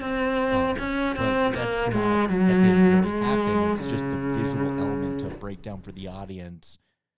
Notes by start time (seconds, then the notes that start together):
0.00 C4
0.78 C#4
1.16 C4
1.54 A#3
1.92 G#3
2.29 F#3
3.03 G#3
3.78 C#3